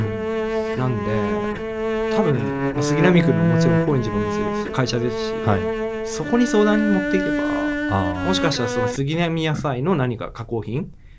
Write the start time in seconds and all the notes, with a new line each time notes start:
0.00 A3
0.78 G#3
1.57 A3
2.36 C#3
2.74 D3
3.12 E3
3.87 G#3
4.68 A3
6.22 D4
8.15 C#4
8.55 B3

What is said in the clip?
うんなんで、多分、まあ、杉並区のもちろん高円寺のお店ですし、会社ですし、はい。そこに相談に持っていけば。もしかしたらその杉並野菜の何か加工品